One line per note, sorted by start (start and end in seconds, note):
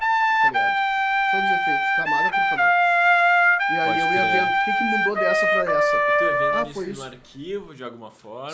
0.00 0.51 A5
0.53 2.05 G5
2.05 2.31 A5
2.31 2.57 G5
2.57 3.59 F5
3.59 5.13 G5
5.14 5.66 D#5
5.66 6.69 D5